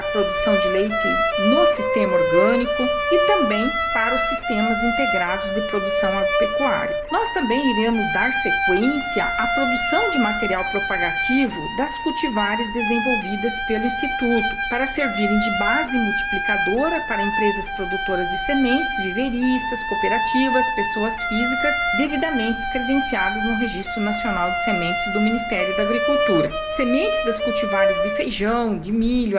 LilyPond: \new Staff \with { instrumentName = "violin" } { \time 4/4 \tempo 4 = 68 d''4 e''8 d''8 c''4 d''4 | e''4 f''4 d''2 | ais''4 g''4 f''2 | g''4 ais''4. gis''8 g''4~ |
g''4 f''4 g''4 a''4 | g''2 a''2 | f''4 g''2 f''4~ | f''4 d''4 dis''4 d''4 | }